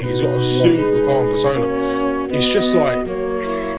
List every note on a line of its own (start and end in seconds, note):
0.00 0.75 B2
0.00 1.53 D#4
0.00 0.77 F#4
0.00 1.51 B4
0.75 1.51 G#3
0.75 1.53 G#4
1.51 2.28 A#3
1.51 2.29 C#4
1.51 3.43 F#4
1.51 2.27 C#5
2.28 3.04 B3
2.28 3.05 B3
2.28 3.06 D#5
3.04 3.77 F#3
3.04 3.77 A#3
3.04 3.77 C#5
3.43 3.77 E4